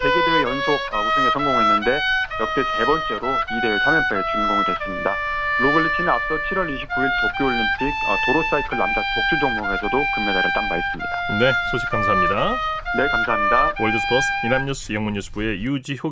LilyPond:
\new Staff \with { instrumentName = "oboe" } { \time 4/4 \tempo 4 = 131 b'4 cis''4 dis''4 e''4 | fis''4 dis''2 e''8 fis''8~ | fis''4 e''4. d''4.~ | d''2. f''4 |
g''4 a''2 g''4~ | g''4 f''8 g''2~ g''8 | f''2 d''4 dis''4 | f''4 d''4 g''2 | }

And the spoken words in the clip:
세계대회 연속 어, 우승에 성공했는데 역대 세 번째로 이 대회 3연패의 주인공이 됐습니다. 로글리치는 앞서 7월 29일 도쿄올림픽 어, 도로사이클 남자 독주 종목에서도 금메달을 딴바 있습니다. 네, 소식 감사합니다. 네, 감사합니다. 월드스포츠 이남뉴스 영문뉴스부의 유지호